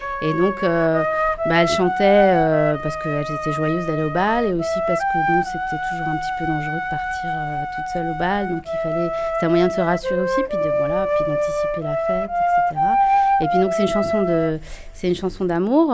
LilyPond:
\new Staff \with { instrumentName = "flute" } { \time 4/4 \tempo 4 = 132 cis''2 dis''4 e''4 | fis''4. e''8 dis''2~ | dis''2 e''4 g''4 | fis''1~ |
fis''2. e''4~ | e''2 c''4 d''4~ | d''2 e''4 f''4 | g''4. f''8 e''2 | }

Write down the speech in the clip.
Et donc euh, bah, elles chantaient euh, parce qu'elles étaient joyeuses d'aller au bal et aussi parce que bon, c'était toujours un petit peu dangereux de partir euh, toute seule au bal. Donc il fallait, c'était un moyen de se rassurer aussi, puis de voilà, puis d'anticiper la fête, etc. Et puis donc c'est une chanson de, c'est une chanson d'amour.